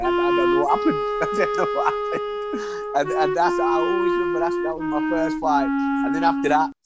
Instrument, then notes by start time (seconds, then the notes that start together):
clarinet
0.02 F4
0.65 G#4
3.02 F#4
3.39 F4
4.75 D#4
5.41 C#4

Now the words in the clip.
I, I don't know what happened. I don't know what happened." And and that's I always remember that's that was my first fight. And then after that,